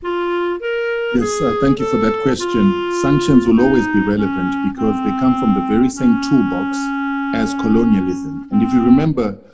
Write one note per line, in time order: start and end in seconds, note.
0.02 0.59 F4
0.59 1.19 A#4
1.19 1.77 G#4
1.77 2.37 A4
2.37 3.54 F4
3.54 4.14 D#4
4.14 4.74 C#4
4.74 5.93 C4
5.93 8.46 C#4
8.48 9.08 C4